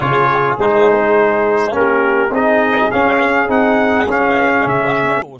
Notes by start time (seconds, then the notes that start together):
0.00 C#3 F4 G#4 C#5
0.57 G#3 D#4 C5
1.71 A#3 C#4 G4 A#4
2.30 C4 D#4 G#4 D#5
2.91 C#4 F5
3.47 C4 D#4 F#5
4.07 C#4 F5
4.65 C#3 E5